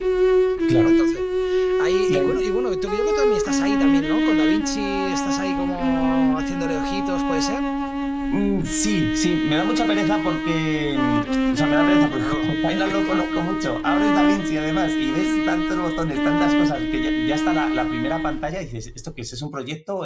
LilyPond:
\new Staff \with { instrumentName = "viola" } { \time 4/4 \tempo 4 = 104 fis'4 e'4 fis'2~ | fis'4 gis'4 cis'4 dis'4 | cis'2 c'4 cis'4~ | cis'2. dis'4~ |
dis'2. d'8 c'8 | d'4 dis'2. | d'4 dis'2. | d'4 dis'2. | }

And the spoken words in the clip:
Claro. Entonces, ahí, y, bueno, y bueno, tú, yo creo que tú también estás ahí también, ¿no? Con Da Vinci estás ahí como haciéndole ojitos, ¿puede ser? Mm, sí, sí, me da mucha pereza porque. Mm, o sea, me da pereza porque Final lo conozco mucho. Abres Da Vinci además y ves tantos botones, tantas cosas que ya, está la, primera pantalla y dices, ¿esto qué es? ¿Es un proyecto?